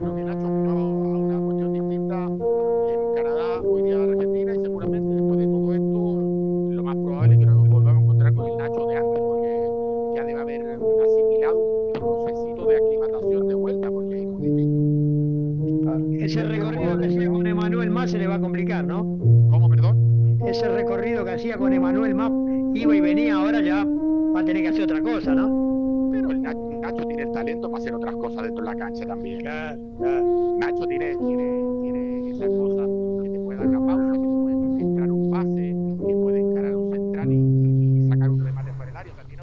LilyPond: \new Staff \with { instrumentName = "tuba" } { \time 4/4 \tempo 4 = 50 f2 ais4 g4 | f2 ais,4 ais4~ | ais4 a4 ais8 a8 g4 | d4 dis4 f2 |
ais,4 ais4 c'4 d'4 | dis'4 c'4 ais2~ | ais4 f'4 b4 g4 | c'4 f4 g4 c4 | }